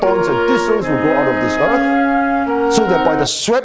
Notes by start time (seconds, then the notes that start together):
0.00 A#3 F4 A#4 C#5
0.79 C4 D#4 G#4 D#5
1.64 C#4 F5
2.45 A#3 A#4 F#5
2.85 C4 D#4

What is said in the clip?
thorns and thistles will grow out of this earth so that by the sweat